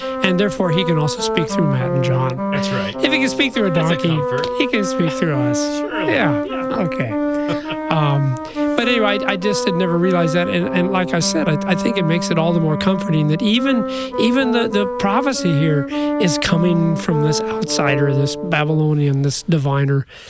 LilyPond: \new Staff \with { instrumentName = "bassoon" } { \time 4/4 \tempo 4 = 102 c'4 b4 a8 g8 f4 | g4 c4 c'4 b4 | c'4 d'4 dis'8 d'8 c'4 | d'4 dis'4. d'8 c'4 |
b4 c'4 c4 g4~ | g2. c'4 | b8 a8 b4 cis'4 d'4 | g4 a4 d2 | }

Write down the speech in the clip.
and therefore he can also speak through Matt and John. That's right. If he can speak through a a donkey, comfort. he can speak through us. Surely. Yeah. Yeah. Okay. um, but anyway, I, I just had never realized that, and, and like I said, I, I think it makes it all the more comforting that even even the the prophecy here is coming from this outsider, this Babylonian, this diviner.